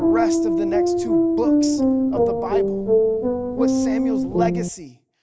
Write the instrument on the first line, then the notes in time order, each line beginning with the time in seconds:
tuba
0.00 E4
0.71 F4
1.07 E4
1.43 D4
1.77 C4
2.16 A#3
2.50 G3
2.86 A3
3.22 B3
3.57 C4
4.33 F3